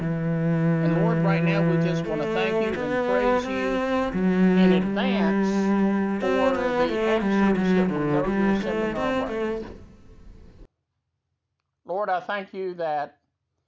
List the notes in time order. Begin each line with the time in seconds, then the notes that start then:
0.00 E3
2.04 A3
2.75 B3
3.43 C4
4.13 F#3
4.82 G3
6.21 C4
6.55 B3
6.88 A3
7.21 G3
7.56 F#3
7.89 D3
8.26 G3
8.61 A3
8.96 C4
9.27 A3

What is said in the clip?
And Lord, right now we just want to thank you and praise you in advance for the answers that we know you're sending our way. Lord, I thank you that